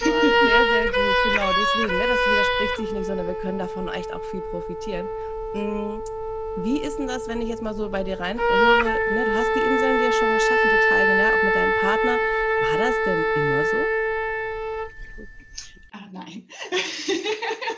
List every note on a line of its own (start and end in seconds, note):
0.00 0.92 A#4
0.92 1.39 B4
1.40 1.87 C#5
1.88 2.77 B4
2.77 8.36 A4
8.37 8.83 A#4
8.85 14.89 A4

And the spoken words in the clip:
Sehr, sehr gut, genau. Deswegen, ne, das widerspricht sich nicht, sondern wir können davon echt auch viel profitieren. Wie ist denn das, wenn ich jetzt mal so bei dir reinhöre, ne, du hast die Inseln dir schon geschaffen, total genial, auch mit deinem Partner. War das denn immer so? Ach nein.